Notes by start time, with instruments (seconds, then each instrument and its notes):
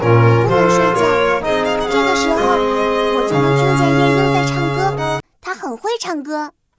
0.00 double bass A#2, trombone C#4, clarinet F4, violin A#4
0.46 double bass F3, trombone F4, clarinet A4, violin C5
0.94 double bass A#3, clarinet A#4, violin C#5
1.41 double bass C4, trombone D#4, clarinet G#4, violin D#5
1.65 violin F5
1.80 violin F#5
1.87 double bass C#4, trombone C#4, violin F5
2.36 double bass G#3, trombone C4, violin D#5
3.31 double bass C#3, trombone C#4, violin F5
4.97 trombone D#4, violin F#5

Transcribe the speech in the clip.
我不能睡觉。这个时候，我就能听见夜莺在唱歌。它很会唱歌。